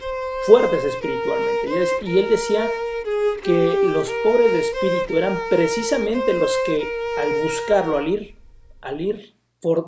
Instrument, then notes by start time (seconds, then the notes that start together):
violin
0.00 C5
1.01 A#4
1.66 C5
2.05 A#4
3.04 G#4
3.43 G4
4.06 A#4
4.73 C5
5.08 A#4
6.13 C5
6.78 A#4